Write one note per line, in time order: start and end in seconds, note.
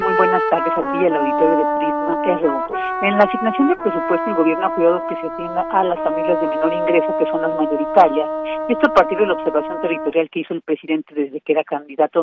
0.00 0.53 A4
0.54 0.81 E4
0.82 1.08 C#4
1.08 2.43 D4
2.43 2.70 E4
2.72 3.79 F#4
3.79 5.95 E4
5.95 10.13 D#4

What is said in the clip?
Muy buenas tardes a ti y al auditorio de Prisma RU. En la asignación de presupuesto, el gobierno ha cuidado que se atienda a las familias de menor ingreso, que son las mayoritarias. Esto a partir de la observación territorial que hizo el presidente desde que era candidato,